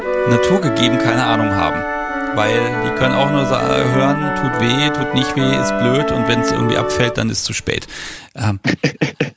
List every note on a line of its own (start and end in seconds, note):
0.00 0.62 B3
0.00 0.62 F#4
0.00 0.59 B4
0.00 0.60 D5
0.60 1.22 C#4
0.60 1.23 E4
0.60 2.38 A4
0.60 1.20 E5
1.20 3.57 D4
1.20 2.08 D4
1.20 2.95 F#5
2.08 2.37 C#4
2.38 2.70 B3
2.38 3.57 B4
2.71 3.01 A3
2.95 3.58 G3
2.95 4.13 E5
3.57 3.88 A3
3.57 4.17 C#4
3.57 5.06 A4
3.90 4.19 G3
4.19 4.49 F#3
4.19 5.97 D4
4.19 5.37 F#5
4.49 4.76 E3
4.76 5.36 D3
5.09 5.19 B4
5.19 5.34 C#5
5.37 5.98 G3
5.37 5.96 B4
5.37 6.56 E5
5.97 6.54 A3
5.97 6.57 C#4
5.97 7.16 A4
6.54 7.13 D3
6.54 7.16 F#4
6.54 7.15 D5